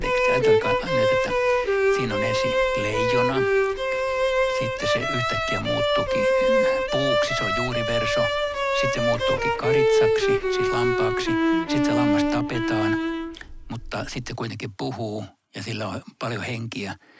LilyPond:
\new Staff \with { instrumentName = "violin" } { \time 4/4 \tempo 4 = 144 b'4 a'8 b'8 c''4 b'4 | g'4 c''2 b'4 | g'4 c''2~ c''8 d''8 | e''4. d''4 c''4.~ |
c''8 d''4 e''4 d''4.~ | d''8 cis''4 d''8 c''8 ais'8 a'4~ | a'8 g'8 fis'2 e'4 | d'2 e'2 | }